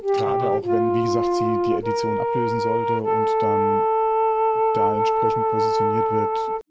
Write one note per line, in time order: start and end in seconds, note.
0.00 0.60 G4
0.60 1.80 F4
1.82 3.01 A#4
3.01 6.61 A4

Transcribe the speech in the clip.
Gerade auch wenn, wie gesagt, sie die Edition ablösen sollte und dann da entsprechend positioniert wird,